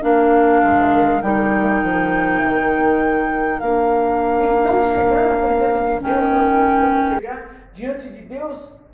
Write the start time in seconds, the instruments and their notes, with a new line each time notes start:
0.00 bassoon A#3, clarinet D4, oboe A#4, flute F5
0.62 bassoon G#3
1.21 bassoon G3, clarinet D#4, flute G5
1.82 bassoon F3
2.42 bassoon D#3
3.59 bassoon A#3, clarinet D4, flute F5
6.00 bassoon D#3, clarinet C#4, flute G5